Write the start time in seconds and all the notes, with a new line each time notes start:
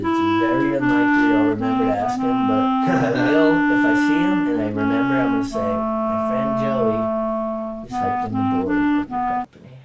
0.00 E4
0.77 D4
1.56 C4
1.97 B3
2.16 C4
3.13 D4
4.72 C#4
5.49 A3
7.88 B3
8.30 C4
8.64 D4
9.08 B3